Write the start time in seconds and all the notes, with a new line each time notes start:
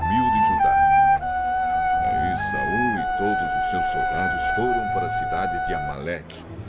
0.00 A5
0.59 G5
1.19 F#5
2.37 G#5
2.96 F#5